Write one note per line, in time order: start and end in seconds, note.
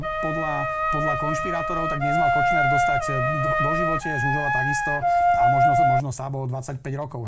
0.01 2.00 D#5
2.00 3.00 F5
3.00 4.00 D#5
4.00 5.00 G#5
5.00 6.00 F5